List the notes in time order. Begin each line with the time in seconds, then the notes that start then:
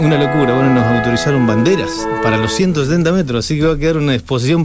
0.00 E3 B3 G#4 E5
1.30 E4 B4
1.95 A3 A4 C#5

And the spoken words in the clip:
Una locura. Bueno, nos autorizaron banderas para los 170 metros, así que va a quedar una exposición